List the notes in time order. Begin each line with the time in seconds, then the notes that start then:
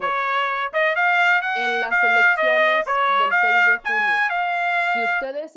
0.00 C#5
0.73 D#5
0.95 F5
1.41 F#5
1.90 F5
2.36 D#5
2.86 C#5
3.31 F5
3.84 G#5
4.29 F5